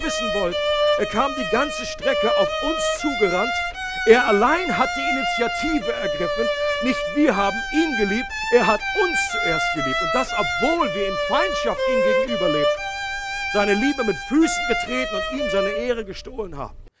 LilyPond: \new Staff \with { instrumentName = "violin" } { \time 4/4 \tempo 4 = 121 dis''4 d''4 dis''2 | d''4 dis''4 f''4. fis''8~ | fis''4 f''2~ f''8. d''16~ | d''2~ d''8. g''4~ g''16~ |
g''8. a''4 g''4 f''4 e''16~ | e''8. f''4 d''2 c''16~ | c''8. d''4 g''2~ g''16~ | g''4 f''4 dis''4 d''4 | }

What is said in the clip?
wissen wollten. Er kam die ganze Strecke auf uns zugerannt. Er allein hat die Initiative ergriffen. Nicht wir haben ihn geliebt, er hat uns zuerst geliebt. Und das, obwohl wir in Feindschaft ihm gegenüber lebten. Seine Liebe mit Füßen getreten und ihm seine Ehre gestohlen haben.